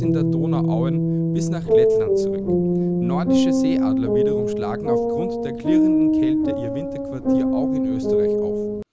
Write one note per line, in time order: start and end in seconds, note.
0.00 1.60 E3
1.68 2.05 A3
2.05 2.45 G3
2.46 3.25 F3
3.25 4.05 C4
4.05 4.85 G#3
4.85 5.64 A#3
5.64 6.43 D#4
6.43 7.23 C#4
7.25 8.03 C4
8.03 8.83 G#3